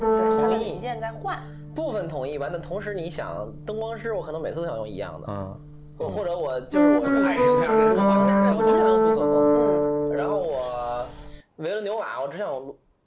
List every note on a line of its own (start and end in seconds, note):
0.00 0.60 A3
0.60 6.71 D3
6.71 7.01 D4
7.01 7.32 C#4
7.35 7.65 B3
7.66 7.95 A3
7.95 8.56 G3
8.57 9.17 A3
9.17 10.39 D3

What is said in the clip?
对，同意它的零件在换。部分同意吧，但同时你想，灯光师我可能每次都想用一样的，嗯，或或者我就是我或者爱情片跟科我幻片都不只想用杜可风，嗯，然后我维伦纽瓦我只想用